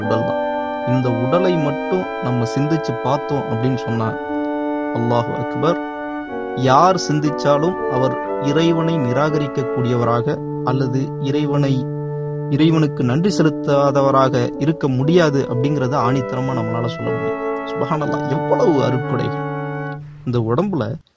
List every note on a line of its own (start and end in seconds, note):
0.00 1.01 B3
0.00 1.02 D4
0.00 1.01 D5
0.00 4.00 G5
1.01 2.01 C4
1.01 1.99 D#4
1.01 1.51 C5
1.52 2.02 A#4
1.99 4.26 C#4
1.99 3.99 E4
1.99 6.25 A4
4.01 6.26 D4
4.01 7.25 F#5
4.26 6.26 D4
6.25 7.23 A#3
6.25 7.24 C#4
6.25 8.23 F#4
7.23 7.73 B3
7.23 9.24 D4
7.23 8.25 D5
7.77 8.24 A3
8.23 9.24 G3
8.23 9.23 B4
8.23 10.24 E5
9.25 10.27 A3
9.25 10.24 C#4
9.25 14.99 A4
10.24 13.27 D3
10.24 16.99 D4
10.24 15.99 F#5
13.27 14.52 D4
14.53 15.02 C#4
14.99 15.51 B3
14.99 16.99 B4
15.51 16.00 A3
15.99 16.49 G3
15.99 17.99 E5
16.49 16.99 E3
17.01 18.00 A3
17.01 18.02 C#4
17.01 20.01 A4
17.99 20.00 D3
17.99 19.00 D4
17.99 19.99 F#5
19.00 20.00 C#4